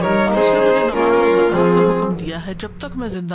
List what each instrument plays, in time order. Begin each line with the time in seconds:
0.00 double bass G3, trombone D#4, violin A#4 C#5
0.32 double bass G#3, violin G#4 C5
0.91 double bass A#3, trombone C#4, violin F4 A#4
1.52 double bass F3, trombone C4, violin G#4